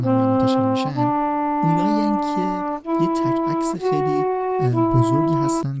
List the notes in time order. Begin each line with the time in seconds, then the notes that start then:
0.00 C4
0.92 D4
2.81 E4
3.77 F#4
4.70 E4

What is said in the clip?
معمولا منتشر میشن اونایی که یه تک عکس خیلی بزرگی هستن